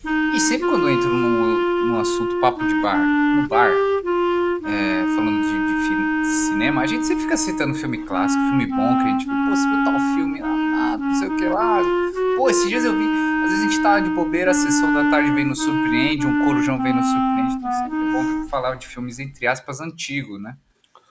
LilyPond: \new Staff \with { instrumentName = "clarinet" } { \time 4/4 \tempo 4 = 104 dis'4 f'2.~ | f'8 dis'8 d'4 g'4 f'4 | dis'1~ | dis'2 cis'4 c'4 |
cis'2 dis'4 cis'8 dis'8 | f'4 fis'8 f'8 dis'2~ | dis'4 d'2 dis'4 | d'4 c'4. b8 dis'4 | }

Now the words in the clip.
E sempre quando eu entro num, num assunto papo de bar, no bar, é, falando de, de fi- cinema, a gente sempre fica citando filme clássico, filme bom que a gente viu. Pô, você viu tal filme? Ah, ah, não sei o que lá. Pô, esses dias eu vi. Às vezes a gente tá de bobeira, a sessão da tarde vem nos surpreende, um corujão vem nos surpreende. Então é sempre bom falar de filmes, entre aspas, antigos, né?